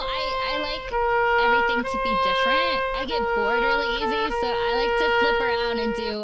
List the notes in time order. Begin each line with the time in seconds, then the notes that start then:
0.00 C5
0.91 A#4
1.83 C5
3.09 A#4
4.00 A4
4.29 A#4